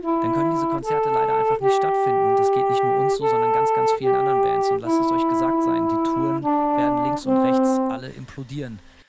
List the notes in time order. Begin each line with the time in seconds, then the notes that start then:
0.00 E4
0.81 A4
1.58 G4
3.18 A4
3.99 G4
4.81 E4
6.40 D4
7.22 C4